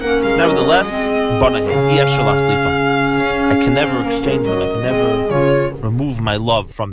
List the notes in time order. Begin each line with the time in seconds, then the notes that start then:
0.00 A#3 C#4 A#4 F#5
0.22 G#3 F5
0.42 F#3 D#5
0.82 G#3 G#4
0.89 C4
1.68 C#3 C#4 F5
3.18 C#4
3.81 C4
4.02 A#3 A#4
4.26 G#3
4.44 F#3 D#5
4.86 G#3 C4 G#4
5.30 C#3 F4 C#5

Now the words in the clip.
Nevertheless, Bonaihem, I can never exchange them. I can never remove my love from